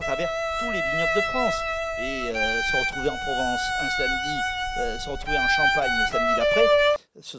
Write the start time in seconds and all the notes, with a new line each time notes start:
0.01 E5
2.33 G5
2.92 F#5
5.25 G5
5.81 F#5
6.12 E5
6.39 D5